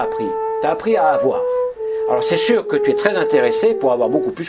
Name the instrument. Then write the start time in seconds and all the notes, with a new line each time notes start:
horn
0.00 A4
0.89 C#5
1.29 B4
1.76 A4
2.62 G#4
3.04 A4
3.70 G4
3.92 F#4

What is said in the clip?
appris? Tu as appris à avoir. Alors c'est sûr que tu es très intéressé pour avoir beaucoup plus